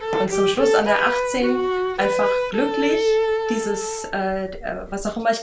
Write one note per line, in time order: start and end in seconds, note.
0.00 0.28 A4
0.30 0.58 G4
0.58 0.84 A4
0.84 1.40 B4
1.42 1.97 F#4
1.97 2.52 B4
2.52 4.18 A4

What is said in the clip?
Und zum Schluss an der 18 einfach glücklich dieses, äh, äh, was auch immer ich